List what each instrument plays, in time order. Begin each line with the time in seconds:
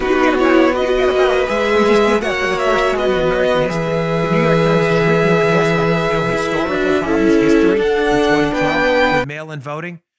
0.00 cello B3, viola D#4, violin F#4 B4
0.38 viola E4, violin C#5
0.73 viola F#4, violin B4 D#5
1.10 cello A#3
1.46 cello G#3, viola G#4, violin E5
2.21 cello A#3, viola F#4, violin C#5 F#5
2.58 violin E5
2.95 cello B3, violin B4 D#5
3.68 cello E3, viola G#4, violin E5
6.31 cello E4
6.65 cello D4, viola F#4
7.03 cello C#4, viola E4, violin A4
7.76 viola D4, cello D4, violin F#5
8.52 cello B3, violin B4 G5